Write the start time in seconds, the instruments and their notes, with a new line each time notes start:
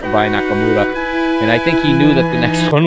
0.00 cello D#4, viola F#4, oboe B4, trumpet F#5
0.92 cello E4, viola E4, trumpet G#5
1.84 cello E3
2.30 viola D#4